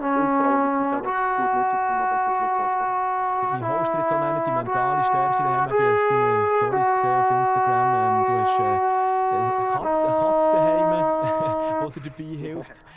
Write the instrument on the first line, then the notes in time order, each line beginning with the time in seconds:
trombone
0.00 C#4
1.04 F#4
3.61 E4
4.65 F#4
5.69 G#4
6.71 F#4
9.83 D#4